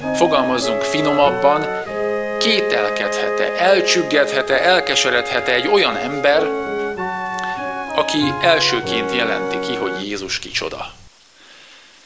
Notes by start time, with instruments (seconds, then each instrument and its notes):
0.00 tuba C4, trombone D#4, horn D#5, trumpet G#5
0.60 tuba C#4, trombone G#4, horn C#5, trumpet E5
1.22 tuba F#3, trombone A4, trumpet F#5
1.56 horn D#5
1.85 tuba G#3, trombone G#4, horn C5, trumpet D#5
4.47 tuba C#4, horn C#5, trumpet F5
6.33 tuba A3, trombone C#4, trumpet F#5
6.65 tuba G#3
6.95 tuba F#3, trombone F#4, trumpet A5
7.56 tuba C#4, trumpet G#5
7.87 trombone D#4
8.20 tuba C#3, trombone F4
8.48 horn B4
8.66 trumpet F#5
8.81 tuba F#3, trombone C#4, horn A#4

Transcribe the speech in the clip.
fogalmazzunk finomabban, kételkedhet-e, elcsüggedhet-e, elkeseredhet-e egy olyan ember, aki elsőként jelenti ki, hogy Jézus kicsoda.